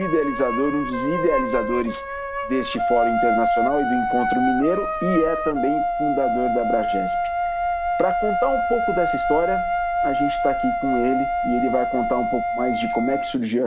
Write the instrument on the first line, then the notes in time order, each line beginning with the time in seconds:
flute
0.00 C#5
0.91 C5
1.85 C#5
2.77 F5
3.69 F#5
4.61 D#5
5.53 F5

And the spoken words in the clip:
idealizador, um dos idealizadores deste Fórum Internacional e do Encontro Mineiro e é também fundador da Bragesp. Para contar um pouco dessa história, a gente está aqui com ele e ele vai contar um pouco mais de como é que surgiu